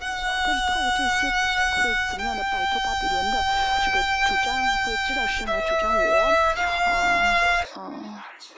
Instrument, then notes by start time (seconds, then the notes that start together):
violin
0.00 F#5
2.18 G5
5.46 E5
6.55 F5